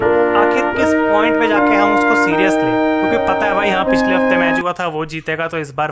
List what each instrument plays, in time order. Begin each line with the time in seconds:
0.00 tuba A#3, trombone D4, horn F4, trumpet A#4
0.75 trombone D#4, tuba D#4, horn A#4
1.54 tuba D4, trombone F4, trumpet F5
2.30 trombone D#4, tuba D#4, trumpet G5
3.08 tuba C#4
3.82 tuba C4, horn C5, trumpet G#5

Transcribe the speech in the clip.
आखिर किस पॉइंट पे जाके हम उसको सीरियस ले? क्योंकि पता है भाई हाँ पिछले हफ़्ते मैच हुआ था वो जीतेगा तो इस बार